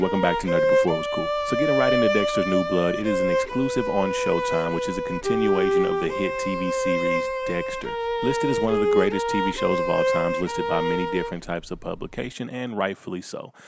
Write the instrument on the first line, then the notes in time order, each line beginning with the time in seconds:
violin
0.00 A#4
0.46 C5
0.87 D5
3.03 C5
3.48 B4
5.22 G4
6.09 C5
7.84 A#4
8.68 G#4
9.11 A#4
9.56 C5
10.45 A#4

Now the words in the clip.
Welcome back to Nerdy Before It Was Cool. So, getting right into Dexter's New Blood, it is an exclusive on Showtime, which is a continuation of the hit TV series Dexter. Listed as one of the greatest TV shows of all times, listed by many different types of publication, and rightfully so.